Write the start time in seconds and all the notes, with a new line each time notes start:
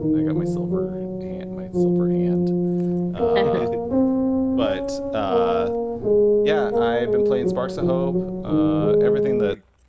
0.00 D#3
0.34 F3
0.69 F#3
1.73 F3
3.19 A#3
3.90 C4
4.60 C#4
5.30 A#3
6.03 G#3
6.72 A#3
7.05 G#3
7.43 F#3
7.80 F3
8.12 F#3
8.48 D#3
8.81 G#3